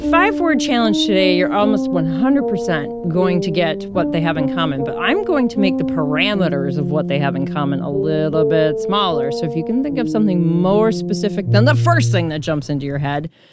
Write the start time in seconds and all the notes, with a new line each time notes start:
0.00 D4
0.80 D#4
1.17 D4
1.60 C4
2.38 A#3
3.14 G3
3.94 D4
4.35 C4
4.77 A#3
5.55 C4
6.33 F3
7.90 G3
8.31 A3
9.09 A#3
9.88 D#3
10.69 F3
11.45 A#2